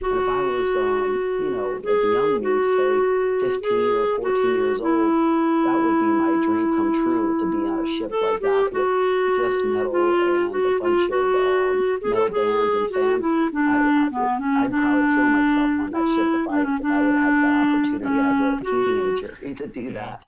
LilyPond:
\new Staff \with { instrumentName = "clarinet" } { \time 4/4 \tempo 4 = 100 fis'2. gis'4 | fis'2 gis'4 fis'4 | e'1~ | e'4. a'8 g'8 fis'4.~ |
fis'8 f'4 fis'8 f'8 fis'4. | gis'16 a'16 gis'4 fis'8 e'8 d'4 b8 | cis'8 d'2 e'4 d'16 cis'16 | d'2 cis'4 fis'4 | }